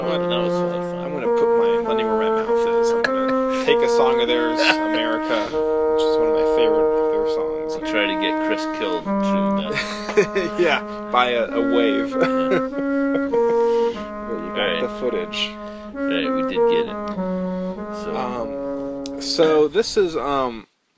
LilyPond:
\new Staff \with { instrumentName = "bassoon" } { \time 4/4 \tempo 4 = 98 f2 ais4 a4 | ais4 c'4 ais4 dis'4~ | dis'4 dis2.~ | dis8. dis'2 g4 gis16~ |
gis2~ gis8. cis'4 c'16~ | c'8. cis'4 ais4 gis4~ gis16~ | gis2 cis'8 c'8 ais8 gis8 | fis4 gis4 cis2 | }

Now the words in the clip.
that what? was, that was a lot of fun. I'm gonna put my money where my mouth is. I'm gonna take a song of theirs, America, which is one of my favorite of their songs. and and- try to get Chris killed during that. yeah, by a, a wave. Yeah. but you got Alright. the footage. right, we did get it. So Um, so this is um